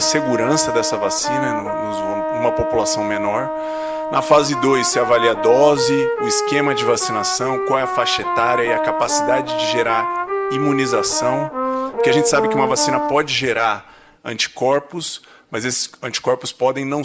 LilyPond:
\new Staff \with { instrumentName = "trombone" } { \time 4/4 \tempo 4 = 146 dis'2. d'4 | dis'1~ | dis'2. f'4 | fis'8 f'8 dis'4 ais'4 gis'4~ |
gis'4 fis'4 g'4 fis'4 | f'4 dis'4 d'4 dis'4 | f'4 g'2 dis'4 | c'4 ais4 a4 d'4 | }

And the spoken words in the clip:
segurança dessa vacina no, numa população menor. Na fase 2, se avalia a dose, o esquema de vacinação, qual é a faixa etária e a capacidade de gerar imunização, porque a gente sabe que uma vacina pode gerar anticorpos, mas esses anticorpos podem não